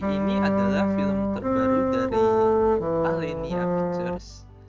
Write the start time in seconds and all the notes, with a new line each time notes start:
0.00 G3
1.41 C4
2.10 A3
2.79 E3
3.49 F3